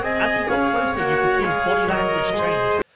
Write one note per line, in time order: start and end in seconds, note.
0.00 0.47 C4
0.00 0.95 G#4
0.00 0.47 D#5
0.00 0.48 G#5
0.47 0.73 C#4
0.47 2.34 C#5
0.47 0.95 F5
0.73 0.95 C4
0.95 1.40 A#3
0.95 1.42 F#4
0.95 1.43 F#5
1.40 1.87 G#3
1.40 1.90 G#4
1.40 1.87 F5
1.87 2.32 F#3
1.87 2.34 A#4
1.87 2.80 D#5
2.32 2.79 G#3
2.32 2.81 G#4
2.32 2.82 C5